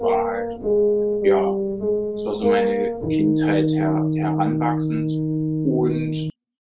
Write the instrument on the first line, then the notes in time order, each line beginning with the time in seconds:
tuba
0.00 A#3
0.62 G#3
1.21 G3
1.79 G#3
2.42 A#3
3.02 D#3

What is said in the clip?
war halt, ja, das war so meine Kindheit her heranwachsend. Und